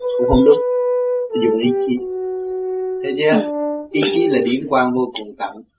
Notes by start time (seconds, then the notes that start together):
0.00 B4
1.30 A4
1.62 G4
1.96 F#4
3.26 D4
3.91 G4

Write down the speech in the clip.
cũng không đúng. Dùng ý chí thế chưa ừ. ý chí là điển quang vô cùng tận.